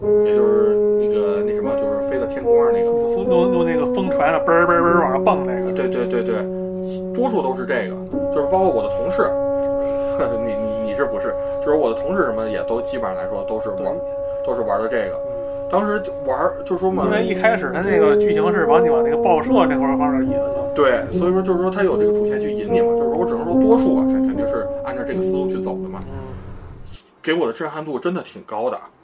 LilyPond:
\new Staff \with { instrumentName = "tuba" } { \time 4/4 \tempo 4 = 74 gis2 cis'4 ais4 | b4 cis'4 fis2~ | fis2 cis'2~ | cis'1~ |
cis'1~ | cis'4 fis4 gis4 ais4 | c'4 cis'4 fis4 gis4 | ais4 c'4 cis'4 fis4 | }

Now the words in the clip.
也就是那个那什么，就是飞到天空上那个，用用用那个风船了，嘣儿嘣儿嘣儿往上蹦那个。对对对对，多数都是这个，就是包括我的同事，你你你是不是？就是我的同事什么也都基本上来说都是对玩，都是玩的这个。嗯，当时玩儿就说嘛因，为一开始他那个剧情是往你往那个报社那块儿方面引了。对，所以说就是说他有这个主线去引你嘛，就是说我只能说多数啊，肯肯定是按照这个思路去走的嘛，嗯给我的震撼度真的挺高的。